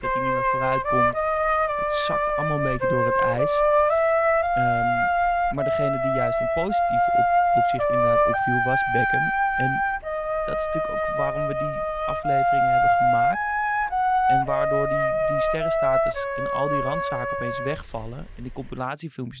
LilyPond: \new Staff \with { instrumentName = "flute" } { \time 4/4 \tempo 4 = 108 c''4. d''8 dis''4 d''4~ | d''4 c''4 d''4 e''4 | f''2 e''2 | f''2 d''4 g''4~ |
g''2 dis''2~ | dis''2 f''2 | gis''4 fis''4 dis''2 | e''4 cis''2. | }